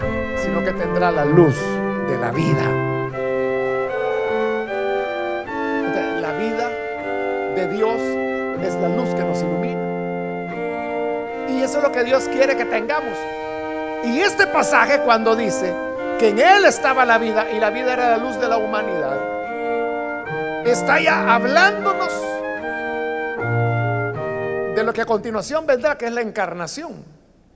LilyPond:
<<
  \new Staff \with { instrumentName = "trumpet" } { \time 4/4 \tempo 4 = 77 e''4 d''2 c''4 | e''4 fis''4 g''4 a''8 g''8 | f''2 e''4 f''4~ | f''1~ |
f''8 g''2.~ g''8~ | g''8 f''4 g''2~ g''8~ | g''8 f''4. g''8 f''8 dis''4 | f''8 g''16 gis''16 g''4 f''4 dis''4 | }
  \new Staff \with { instrumentName = "horn" } { \time 4/4 c''2 b'4 g'4 | c''2 d''4 a'4~ | a'4 g'2 a'4~ | a'4. ais'2~ ais'8~ |
ais'2~ ais'8 d''4 c''8~ | c''4 ais'2~ ais'8 c''8~ | c''4 ais'2. | c''4 ais'4. gis'8 g'4 | }
  \new Staff \with { instrumentName = "horn" } { \time 4/4 c'4 a'4 g'8 f'8 e'4 | g'4 a'4 g'8 f'8 e'4 | d'2 c'2~ | c'4. d'4 dis'4 f'8~ |
f'8 dis'2 d'4 dis'8~ | dis'8 f'4 dis'2~ dis'8~ | dis'4 d'4 dis'8 d'8 dis'4~ | dis'2 d'4 ais4 | }
  \new Staff \with { instrumentName = "double bass" } { \time 4/4 a8 g8 f8 d8 g4 c4 | c'4 b8 a8 b4 cis'4 | d'4 b4 c'4 f4~ | f4. ais4 c'4 d'8~ |
d'8 dis'2 b4 c'8~ | c'8 d'4 dis'4. d'8 c'8 | ais8 gis8 ais4 dis8 f8 g4 | gis4 ais4 ais,4 dis4 | }
>>